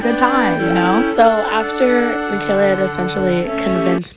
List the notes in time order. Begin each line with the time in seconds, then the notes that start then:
0.00 B3 D4 D5 G5
0.56 C#4 E4 A4
1.15 D4 F#5
2.32 D3
3.43 A3 C#4 E5
3.71 G4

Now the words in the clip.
good time, you know. So after Mikayla had essentially convinced